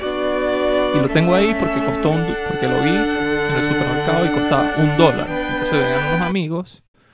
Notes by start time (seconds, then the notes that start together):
0.00 B3 D4 F#4 D5
1.06 A3 C#4 A4 E5
2.10 D4 F#5
3.19 D3
4.24 D4
5.26 B3 B4 G5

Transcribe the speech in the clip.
Y lo tengo ahí porque costó un, porque lo vi en el supermercado y costaba un dólar. Entonces venían unos amigos